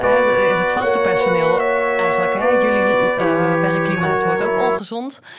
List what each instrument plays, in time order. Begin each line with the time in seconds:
0.00 tuba B3, trombone F#4, horn B4, trumpet D5
0.80 tuba A#3, horn C#5, trumpet F#5
1.19 horn B4
1.59 horn C#5, trumpet E5
2.40 tuba B3, horn B4, trumpet D5
3.18 tuba E3, trombone G4, trumpet C#5
3.99 tuba F#3, trombone F#4, horn A#4
4.40 trombone E4